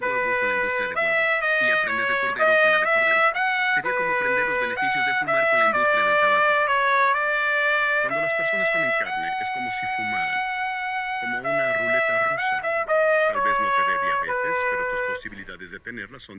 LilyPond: \new Staff \with { instrumentName = "trumpet" } { \time 4/4 \tempo 4 = 126 b'2 e''4 dis''4 | cis''4 dis''4 e''4 fis''4 | b'2 fis''4 e''4 | d''2 cis''4 d''4~ |
d''4 e''2 fis''4~ | fis''1 | e''2 fis''8 e''8 dis''4 | cis''2 b'2 | }